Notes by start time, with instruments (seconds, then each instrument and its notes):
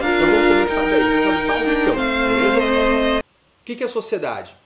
0.00 cello D4, viola F4, violin A#4 F5
0.66 viola D#4, cello D#4, violin G5
1.65 viola D4
1.92 cello A3, viola C4, violin C5 F5
2.59 violin D#5